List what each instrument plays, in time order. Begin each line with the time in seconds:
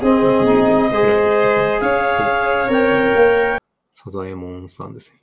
0.00 tuba C4, trombone C4, violin G#4, clarinet D#5
0.45 trombone D#4
0.90 tuba G#3, trombone G#4, violin C5
1.80 tuba C#4, violin C#5, clarinet F5
2.67 tuba C4, trombone A#4, clarinet G5
3.15 tuba A#3